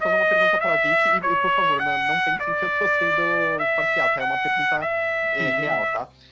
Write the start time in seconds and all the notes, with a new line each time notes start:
0.00 D#5
0.60 E5
1.21 C#5
1.79 F#5
2.39 D5
3.58 E5
4.19 F#5
4.81 E5